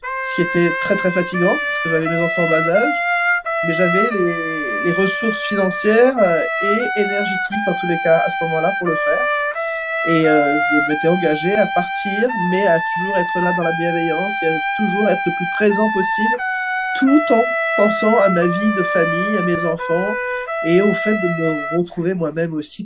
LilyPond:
\new Staff \with { instrumentName = "trumpet" } { \time 4/4 \tempo 4 = 88 c''2 d''4 e''4 | f''4 e''4 d''2~ | d''4 e''4 fis''4 g''4~ | g''4 d''4 e''4 f''4 |
g''2 a''2 | g''2. a''4 | fis''4 e''2 d''4~ | d''4 b'4 e''2 | }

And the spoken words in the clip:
Ce qui était très très fatigant parce que j'avais mes enfants en bas âge, mais j'avais les, les ressources financières euh, et énergétiques en tous les cas à ce moment-là pour le faire. Et euh, je m'étais engagé à partir, mais à toujours être là dans la bienveillance et à toujours être le plus présent possible, tout en pensant à ma vie de famille, à mes enfants et au fait de me retrouver moi-même aussi